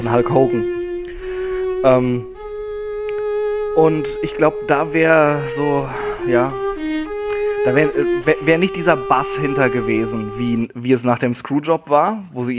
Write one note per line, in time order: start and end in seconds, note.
0.00 1.18 F4
1.18 2.34 F#4
2.34 5.26 G#4
5.26 5.85 A#4
5.89 6.18 G#4
6.18 6.48 F4
6.49 6.76 G4
6.76 7.05 D#4
7.05 7.93 G#4
7.93 8.23 F4
8.24 10.59 G4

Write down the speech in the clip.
ein Hulk Hogan. Ähm, und ich glaube, da wäre so, ja, da wäre äh, wär, nicht dieser Bass hinter gewesen, wie, wie es nach dem Screwjob war, wo sie